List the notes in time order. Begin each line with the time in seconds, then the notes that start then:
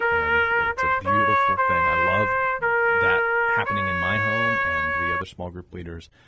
0.00 A#4
0.77 C5
1.05 C#5
1.57 C5
2.61 A#4
3.65 C#5